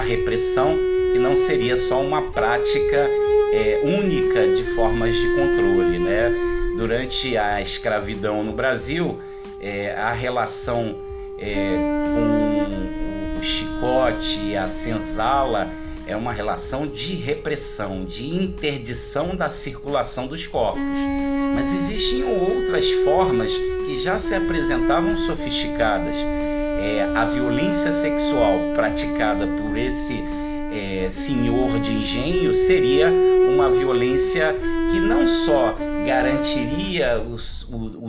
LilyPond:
\new Staff \with { instrumentName = "viola" } { \time 4/4 \tempo 4 = 52 fis'2 gis'4. fis'8 | f'2 g'2~ | g'2 d'4 dis'4~ | dis'2 gis'2~ |
gis'2 cis'4 fis'4~ | fis'4 e'4 d'2~ | d'2. cis'4 | fis'2 e'4 d'4 | }